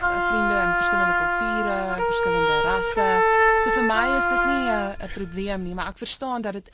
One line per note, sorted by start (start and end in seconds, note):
0.00 1.97 F4
1.98 2.95 A#4
2.95 3.93 A4
3.93 4.92 F4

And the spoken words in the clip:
vriende in verskillende kulture, verskillende rasse. So vir my is dit nie 'n 'n probleem nie, maar ek verstaan dat dit